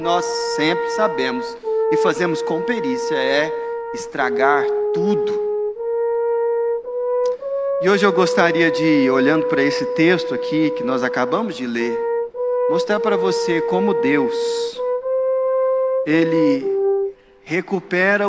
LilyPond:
\new Staff \with { instrumentName = "horn" } { \time 4/4 \tempo 4 = 112 ais'2. a'4 | ais'2.~ ais'8. gis'16~ | gis'2~ gis'8. ais'4~ ais'16~ | ais'8. b'4 cis''4 b'4~ b'16~ |
b'1~ | b'2 ais'4 b'4 | ais'2.~ ais'8 b'8 | c''2 b'4 g'4 | }